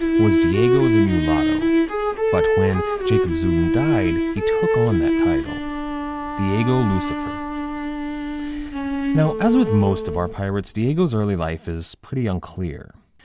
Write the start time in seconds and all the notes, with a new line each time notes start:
0.00 E4
0.53 F#4
0.80 E4
1.07 D#4
1.60 E4
1.89 G#4
2.16 A4
2.73 G#4
3.00 F#4
3.27 E4
4.37 A4
4.90 E4
5.45 D4
8.72 C#4
9.24 A3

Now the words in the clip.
was Diego the Mulatto, but when Jacobzoon died, he took on that title Diego Lucifer. Now, as with most of our pirates, Diego's early life is pretty unclear.